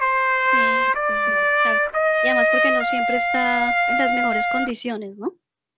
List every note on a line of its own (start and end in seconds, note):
0.00 0.94 C5
0.94 1.88 D5
1.93 2.80 D#5
2.80 4.67 F5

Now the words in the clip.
Sí, sí, sí, claro. Y además porque no siempre está en las mejores condiciones, ¿no?